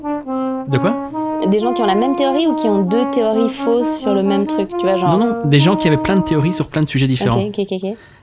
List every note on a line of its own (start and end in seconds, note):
0.00 0.22 D4
0.23 0.66 C4
0.66 1.10 C#4
1.10 1.54 D#4
1.56 2.42 F4
2.42 2.84 D#4
2.84 3.28 C#4
3.31 3.53 C4
3.54 3.76 C#4
3.77 3.99 D#4
3.99 4.21 C4
4.21 4.43 C#4
4.43 4.66 D#4
4.67 5.11 F4
5.11 5.56 A#3
5.56 6.67 D#4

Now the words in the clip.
De quoi? Des gens qui ont la même théorie ou qui ont deux théories fausses sur le même truc, tu vois, genre. Non, non, des gens qui avaient plein de théories sur plein de sujets différents. Ok, ok, ok.